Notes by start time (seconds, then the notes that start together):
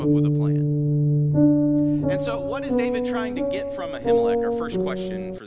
0.00 D3
1.34 D4
2.02 C#4
2.69 B3
3.36 C#4
4.04 A#3
4.72 F#3